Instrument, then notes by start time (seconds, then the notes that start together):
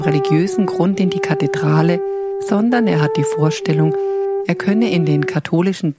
horn
0.00 G4
0.44 F#4
0.91 G4
2.68 A4
3.57 G4
4.47 F#4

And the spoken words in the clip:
religiösen Grund in die Kathedrale, sondern er hat die Vorstellung, er könne in den katholischen